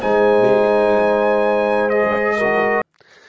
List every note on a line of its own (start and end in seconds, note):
0.00 2.82 G#3
0.00 1.90 D#4
0.00 2.37 C5
0.00 1.89 G#5
1.89 2.38 G#4
1.89 2.82 D#5
2.37 2.82 F#4
2.37 2.82 A#4